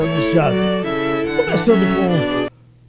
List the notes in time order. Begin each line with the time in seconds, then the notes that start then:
0.00 A3 E4 A4 C#5
0.41 F#3 F#4 D5
0.82 C#3 E4 E5
1.25 D3 F#5
1.47 E3 D4
1.66 F#3 C#4 E5
2.06 B2 D4 D5
2.28 G#4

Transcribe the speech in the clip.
anunciado. Começando com